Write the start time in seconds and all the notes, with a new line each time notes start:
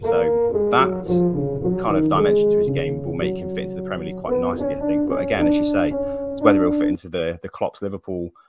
0.03 A#3
0.53 G#3
0.77 F#3
1.08 F3
1.34 C#3
1.63 F#3
1.87 D#3
2.16 G#3
2.66 C#3
3.19 F#3
4.28 B3
4.59 C#4
4.81 D4
5.09 C#4
5.39 D4
5.90 C#4
6.41 D4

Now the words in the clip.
So that kind of dimension to his game will make him fit into the Premier League quite nicely, I think. But again, as you say, it's whether he'll fit into the the Klopp's Liverpool